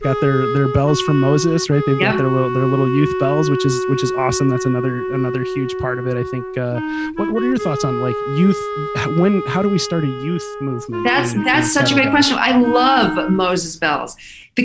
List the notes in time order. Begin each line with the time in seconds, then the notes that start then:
0.01 G#4
0.84 F#4
1.68 G#4
2.07 F#4
6.71 D#4
7.13 E4
7.33 F#4
7.55 G#4
10.89 F4
11.32 D#4
11.76 C#4
12.38 A#3
12.60 D#4